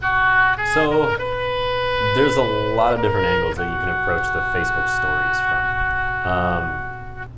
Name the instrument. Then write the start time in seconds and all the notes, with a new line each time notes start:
oboe
0.01 F#4
0.57 G#4
0.91 A#4
1.18 B4
2.96 A#4
3.56 F#4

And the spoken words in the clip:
So there's a lot of different angles that you can approach the Facebook stories from. Um,